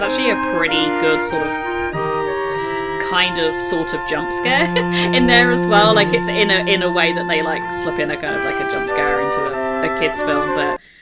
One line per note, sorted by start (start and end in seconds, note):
0.00 0.65 C4
0.00 0.65 D#4
0.00 0.65 C5
0.00 0.63 G#5
0.65 1.28 D4
0.65 1.30 F4
0.65 1.91 A#4
0.65 1.29 F5
1.29 1.62 D#4
1.29 1.93 D#4
1.29 1.92 G5
1.62 1.93 F4
1.91 2.56 D#3
1.91 3.19 G4
1.91 2.23 D#5
1.91 3.17 A#5
2.26 2.56 C#5
2.56 3.17 E4
2.56 8.87 C5
3.17 4.44 F4
3.17 8.24 F4
3.17 8.23 A5
4.44 7.60 F3
7.63 8.24 F4
8.24 8.87 E4
8.24 10.14 G4
8.24 8.87 G5
8.87 9.49 B3
8.87 9.51 D5
8.87 9.16 A5
9.16 9.48 A#5
9.49 10.12 C4
9.49 10.15 E5
9.49 10.76 A5
10.14 10.76 D4
10.14 10.76 F#4
10.14 10.47 D5
10.47 10.76 C5